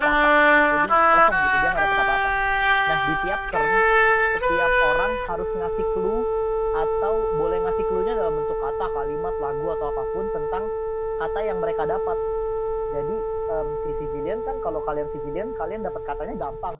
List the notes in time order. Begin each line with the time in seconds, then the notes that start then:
0.00 D4
0.88 E4
1.30 F#4
1.76 G4
3.53 A4
4.41 B4
5.28 A4